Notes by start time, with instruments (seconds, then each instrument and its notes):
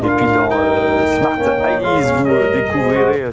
0.00 tuba D4, trombone F4, horn A#4
0.06 trumpet F5
0.50 tuba D#4, trombone D#4, trumpet G5
1.36 tuba A#3, trombone C#4, horn C#5
1.58 trombone D#4
1.83 tuba G#3, trombone F4, trumpet F5
2.04 trombone C#4
2.24 tuba G3, trombone A#4, trumpet D#5
2.62 horn A#4
2.70 tuba G#3, trombone G#4, horn C5
2.95 trombone F#4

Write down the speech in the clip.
Et puis dans euh, Smart Ideas, vous découvrirez